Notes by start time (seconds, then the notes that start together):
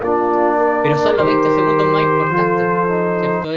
0.00 A#3 D4 F4 D5
0.56 A#4
1.17 D#3 G4 C5
2.29 F3 F4 A4
2.88 D#4